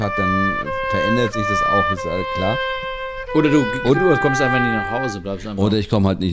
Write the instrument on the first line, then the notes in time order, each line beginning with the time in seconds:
oboe
0.00 D5
0.65 C5
1.32 D5
1.96 C5
3.27 B4
3.92 G4